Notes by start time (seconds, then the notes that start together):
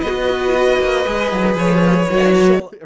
0.00 B3 F#4 B4 D#5
0.79 A#3
1.05 G#3 G#4
1.32 F#3
1.54 F3 C#5
2.10 F#3 F#4